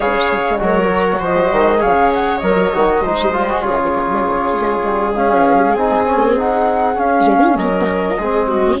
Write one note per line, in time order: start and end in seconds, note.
0.00 0.60 C#3
0.00 0.57 G#4
0.00 0.59 C#5
0.00 0.59 F5
0.58 1.20 F#3
0.58 1.78 F#4
0.58 1.19 A#4
0.58 1.23 C#5
1.19 1.50 F3
1.19 1.79 C5
1.19 1.81 D#5
1.52 1.82 D#3
1.78 2.41 C#3
1.78 2.39 G#4
1.78 3.01 C#5
1.78 2.11 F5
2.13 2.38 F#5
2.38 2.72 F#3
2.38 2.73 A#4
2.38 3.60 D#5
2.73 3.04 D#3
2.73 3.04 F#4
3.02 3.63 G#3
3.02 3.33 D#4
3.02 3.62 C5
3.33 3.48 F4
3.48 3.62 F#4
3.60 5.14 C#3
3.60 5.14 F4
3.60 7.58 G#4
3.60 5.11 C#5
5.14 5.75 C#4
5.14 5.77 C#4
5.14 5.74 F5
5.74 6.96 C4
5.74 6.05 D#4
5.74 6.34 G#5
6.05 6.36 C#4
6.37 6.94 D#4
6.37 6.99 F#5
6.94 8.15 C#4
6.94 7.56 C#4
6.94 7.56 F5
7.56 8.16 F#3
7.56 8.18 A#4
7.56 8.77 D#5
8.18 8.78 G#3
8.18 8.78 C4
8.18 8.47 G#4
8.47 8.78 F#4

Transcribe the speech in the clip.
à Washington, un super salaire, un appart génial avec même un petit jardin, euh, le mec parfait. J'avais une vie parfaite, mais